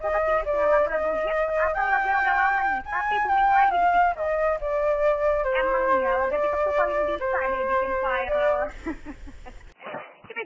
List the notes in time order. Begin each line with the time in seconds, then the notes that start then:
0.00 D#5
0.45 D5
0.90 D#5
1.74 G5
2.85 G#5
3.28 G5
3.71 F5
4.15 D#5
4.60 D5
5.44 C5
6.31 D5
7.19 C5
8.27 D5